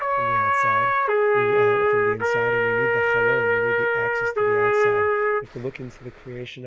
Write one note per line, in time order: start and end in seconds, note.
0.00 1.08 C#5
1.08 2.17 G#4
2.20 4.36 A#4
4.36 5.45 G#4